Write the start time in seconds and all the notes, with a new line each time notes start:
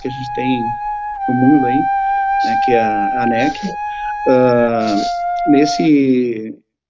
0.00 G#5
1.17 G5
3.52 G#5
4.70 F5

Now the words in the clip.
que a gente tem no mundo aí, né, que é a ANEC. Uh, nesse,